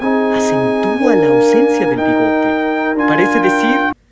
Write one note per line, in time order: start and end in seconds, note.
0.00 0.98 C4
0.00 0.99 D#4
0.00 0.99 G#4
0.00 1.97 G#5
0.98 1.97 A#3
0.98 1.97 D4
0.98 3.93 A#4
1.97 2.94 D#4
1.97 2.95 D#4
1.97 2.95 G5
2.94 3.93 D4
2.94 3.93 F4
2.94 3.42 G#5
3.42 3.92 G5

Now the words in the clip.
acentúa la ausencia del bigote. Parece decir,